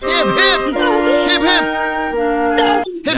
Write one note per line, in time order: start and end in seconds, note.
0.01 0.73 C4
0.01 0.72 G4
0.01 0.71 C5
0.01 0.72 D#5
0.71 1.43 D4
0.71 1.42 F4
0.71 2.49 A#4
0.71 1.43 F5
1.42 2.13 D#4
1.42 2.11 D#4
1.42 2.15 G5
2.11 2.82 A#3
2.11 2.84 D4
2.11 2.84 F5
2.50 2.84 G#4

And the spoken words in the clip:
¡Hip, hip! Doggy. ¡Hip, hip! Doggy.